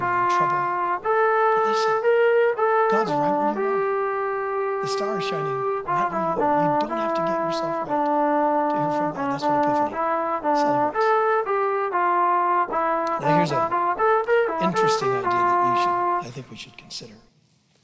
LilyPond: \new Staff \with { instrumentName = "trombone" } { \time 4/4 \tempo 4 = 118 f'2 a'2 | ais'4 a'4 d'4 g'4~ | g'2.~ g'8 f'8 | e'8 d'4 e'2 d'8~ |
d'2 cis'8 d'4 e'8~ | e'8 d'4 a'4 g'4 f'8~ | f'4 e'4 d'8 e'8 f'8 a'8 | ais'8 e'8 a'8 g'8 f'2 | }